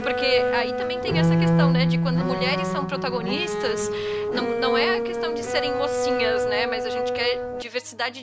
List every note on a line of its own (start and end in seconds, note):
0.00 1.09 B3
1.11 2.18 E3
2.18 3.27 F#3
3.27 4.36 G#3
4.38 5.45 A#3
5.45 7.62 B3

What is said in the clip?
porque aí também tem essa questão, né, de quando mulheres são protagonistas, não, não é a questão de serem mocinhas, né, mas a gente quer diversidade